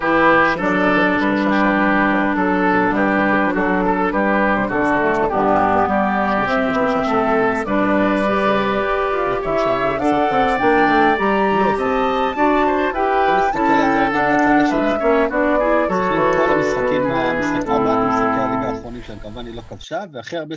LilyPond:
<<
  \new Staff \with { instrumentName = "flute" } { \time 4/4 \tempo 4 = 102 b'4 d''4 b'2 | a'4 b'4 a'4 b'8. c''16 | a'4 g'4 d''4 e''4~ | e''4 d''2. |
e''4 fis''4 g''4 ais''4 | a''2 g''4 a''8 g''8 | fis''4 e''4 d''4 cis''4 | b'2 a'2 | }
  \new Staff \with { instrumentName = "oboe" } { \time 4/4 g'4 a'4. g'4. | a'4 g'4 fis'8 a'8 g'4 | fis'4 d'4 g'2 | a'4 b'2. |
cis''4 d''2. | dis''4 d''8 c''8 b'4 a'4~ | a'4 b'8 cis''8 fis'8 gis'8 a'4~ | a'4 gis'4 e'2 | }
  \new Staff \with { instrumentName = "clarinet" } { \time 4/4 e'4 d'2.~ | d'1~ | d'8 a8 b2 c'4~ | c'4 d'4 g'2~ |
g'4 a'4 d'4 g'4~ | g'4 fis'4 g'4 e'4 | d'4. cis'8 d'8 e'8 fis'4~ | fis'4 e'8 d'8 c'2 | }
  \new Staff \with { instrumentName = "bassoon" } { \time 4/4 e4 fis4 g2 | fis4 g4 fis4 g4 | d4 g,4 g4 c'8 b8 | a4 g2 g'8 f'8 |
e'4 d'8 c'8 ais8 a8 g4 | c'4 d'4 e'4 cis'4 | d'4 gis8 ais8 b4 fis8 e8 | d8 b,8 e4 a,2 | }
>>